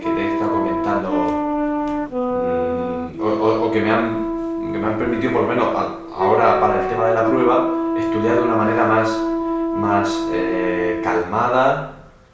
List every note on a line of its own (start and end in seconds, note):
0.00 1.02 E4
1.05 2.07 D4
2.08 3.10 B3
3.10 6.14 E4
6.14 7.16 F#4
7.16 11.22 E4